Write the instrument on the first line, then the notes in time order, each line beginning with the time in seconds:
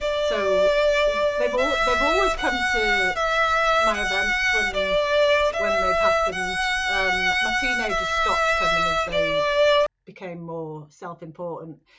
violin
0.00 D5
1.57 E5
2.38 F#5
3.15 E5
3.94 F#5
4.73 D5
5.53 E5
6.32 F#5
7.89 E5
9.11 D5